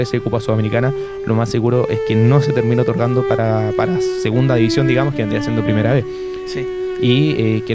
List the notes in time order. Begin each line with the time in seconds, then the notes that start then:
0.01 G4
1.72 A4
2.98 G4
3.44 F#4
4.32 E4
5.12 D4
5.99 F#4